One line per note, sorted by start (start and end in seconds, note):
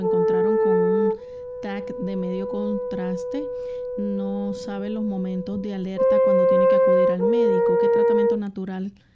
0.00 1.17 A4
1.17 5.96 B4
5.96 7.16 C5
7.18 8.38 A#4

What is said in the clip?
encontraron con un TAC de medio contraste, no sabe los momentos de alerta cuando tiene que acudir al médico, qué tratamiento natural